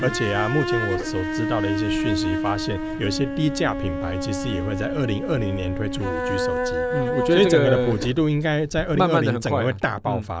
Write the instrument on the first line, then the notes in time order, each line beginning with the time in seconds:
cello
0.00 F4
1.02 D#4
3.00 C#4
6.01 B3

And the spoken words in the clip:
而且啊，目前我所知道的一些讯息，发现有一些低价品牌其实也会在二零二零年推出五 G 手机。嗯，我觉得、整个的普及度应该在二零二零整个会大爆发。